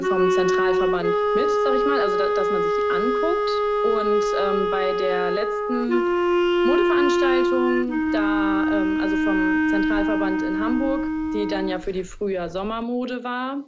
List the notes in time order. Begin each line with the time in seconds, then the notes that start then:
0.00 F#4
0.99 G#4
5.88 F4
7.87 D#4